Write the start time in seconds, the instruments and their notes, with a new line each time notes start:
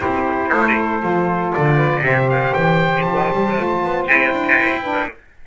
0.00 double bass C4, saxophone E4 G4, trumpet C5
0.50 double bass A3, saxophone A4
1.00 double bass F3, saxophone F4
1.52 double bass D3, trumpet D5
1.75 saxophone B4
2.01 double bass C3, saxophone G4 C5, trumpet E5
2.29 trumpet F5
2.54 double bass E3, trumpet G5
3.01 double bass F3, trumpet A5
3.33 double bass G3
3.56 double bass A3, saxophone F4
3.83 double bass B3
4.06 double bass C4, saxophone E4, trumpet G5
4.32 double bass D4
4.59 double bass E4
4.81 saxophone D4 B4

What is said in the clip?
who was an attorney, uh, and uh, he loved uh, JFK, so